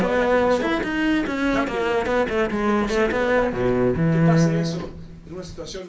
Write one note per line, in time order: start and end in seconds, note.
0.00 0.61 B3
0.61 0.81 E4
0.83 1.24 D#4
1.26 1.67 C#4
1.67 2.06 A#3
2.06 2.26 B3
2.29 2.50 A3
2.50 2.89 G#3
2.89 3.10 A3
3.11 3.52 B3
3.52 3.94 B2
3.96 4.78 E3